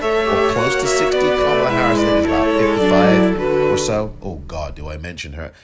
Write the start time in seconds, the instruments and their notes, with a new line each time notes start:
0.00 cello A3, viola A4, violin C#5 E5
0.25 viola G4
0.55 cello A#3, viola F#4, violin F#5
0.84 violin E5
1.11 cello B3, violin B4 D5
1.41 cello A3
1.68 cello G#3, viola E4, violin E5
1.96 violin D5
2.22 cello A3, violin A4 C#5
2.54 cello G#3
2.77 cello F#3, viola D4, violin D5
3.07 viola E4
3.36 cello D3, viola F#4, violin B4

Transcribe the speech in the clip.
or close to 60? Kamala Harris, I think, is about 55 or so. Oh, God, do I mention her?